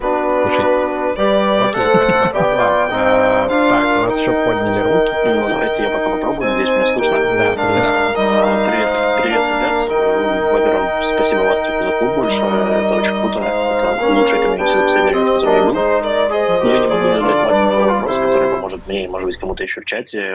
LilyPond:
<<
  \new Staff \with { instrumentName = "violin" } { \time 4/4 \tempo 4 = 103 b'2 d''4 fis''4 | g''2 f''4 g''4~ | g''2. gis''4 | g''4 f''4 dis''8 f''4.~ |
f''4 g''2.~ | g''4 dis''2 f''4~ | f''4 g''4 dis''4 c''8 d''8 | dis''4 d''2 c''4 | }
  \new Staff \with { instrumentName = "horn" } { \time 4/4 fis'2 b'4 c''4 | d''4 c''4. ais'4.~ | ais'2. c''4 | g'8 gis'8 ais'2 c''4 |
ais'1~ | ais'2. c''4 | ais'8 gis'8 g'2 gis'8 ais'8 | c''4. b'16 a'16 b'4 g'4 | }
  \new Staff \with { instrumentName = "trombone" } { \time 4/4 d'2 g'4 a'4 | g'8 f'8 dis'4 f'4 dis'4~ | dis'1~ | dis'4 d'4 dis'2 |
d'4 dis'2.~ | dis'1 | cis'4 d'4 c'8 d'8 dis'4 | gis'8 g'8 gis'8 f'8 d'8 g'16 f'16 e'4 | }
  \new Staff \with { instrumentName = "bassoon" } { \time 4/4 b2 g4 a4 | b4 c'4 d'4 dis'4 | dis2 dis'4 c'4 | ais4 gis4 g4 gis4 |
ais4 dis2.~ | dis4 g2 gis4 | ais4 b4 c'8 ais8 gis4~ | gis16 f16 dis8 f8 d8 g4 c4 | }
>>